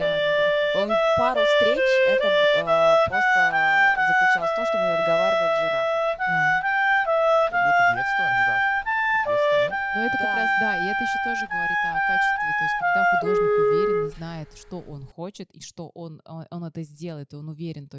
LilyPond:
\new Staff \with { instrumentName = "clarinet" } { \time 4/4 \tempo 4 = 136 d''2 e''4 d''4 | c''4 d''4 e''4 fis''4 | g''4 fis''4 e''2~ | e''2 fis''4 g''4 |
e''4 f''4 g''2 | a''4 d''4 g''2~ | g''2 gis''4 g''4 | gis''4 f''4 gis'2 | }